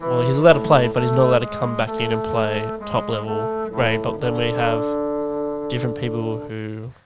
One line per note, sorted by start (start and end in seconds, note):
0.00 0.44 E3
0.47 0.93 A2
0.95 1.38 A3
1.38 1.85 G#3
1.85 2.78 A3
2.79 3.26 G#3
3.26 3.70 A3
3.70 4.17 A2
4.19 6.50 D3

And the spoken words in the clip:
well, he's allowed to play, but he's not allowed to come back in and play top level grade. But then we have different people who,